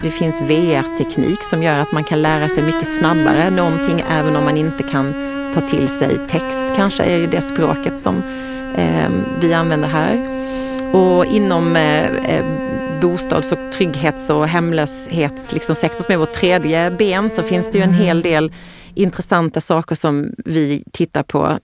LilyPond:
\new Staff \with { instrumentName = "cello" } { \time 4/4 \tempo 4 = 105 e'2 gis'2 | fis'8 e'8 dis'4 cis'4 c'4 | cis'2. c'4 | cis'2 c'2~ |
c'1~ | c'1~ | c'2. ais4~ | ais2 a4 f4 | }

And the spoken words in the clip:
Det finns VR-teknik som gör att man kan lära sig mycket snabbare någonting även om man inte kan ta till sig text. Kanske är det språket som eh, vi använder här. Och inom eh, eh, bostads och trygghets och hemlöshetssektorn liksom, som är vårt tredje ben så finns det ju en hel del intressanta saker som vi tittar på.